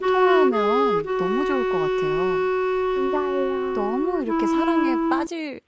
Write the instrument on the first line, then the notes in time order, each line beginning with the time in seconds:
clarinet
0.00 F#4
0.50 G#4
1.04 F#4
4.26 E4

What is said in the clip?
통화하면 너무 좋을 것 같아요. 감사해요. 너무 이렇게 사랑에 빠질